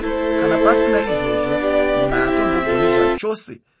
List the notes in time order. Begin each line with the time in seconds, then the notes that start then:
0.00 A3 E4 A4 C5
1.04 B3 D4 D5
1.61 G4
2.11 C4 E4 E5
2.64 F4 A4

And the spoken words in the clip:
Kana pasina izvozvo munhu haatombogoni zvachose